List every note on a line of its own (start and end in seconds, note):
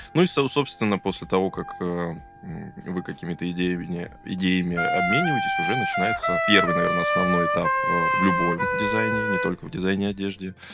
0.00 4.76 G5
4.76 5.23 F5
5.23 5.93 G5
5.93 6.17 F5
6.22 6.66 E5
6.66 7.61 D5
7.63 8.58 C5
8.58 9.53 B4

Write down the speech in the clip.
Ну и, собственно, после того, как э, вы какими-то идеями, идеями обмениваетесь, уже начинается первый, наверное, основной этап э, в любом дизайне, не только в дизайне одежды.